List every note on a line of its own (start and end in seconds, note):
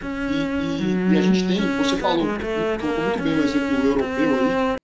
0.01 0.79 C#4
0.79 1.58 F#3
1.58 1.98 C#4
2.00 2.19 B3
2.19 2.39 G#3
2.41 2.79 A3
2.79 3.18 A#3
3.18 3.98 C#4
3.99 4.78 C4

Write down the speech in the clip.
E, e, e a gente tem, você falou, colocou muito bem o exemplo europeu aí,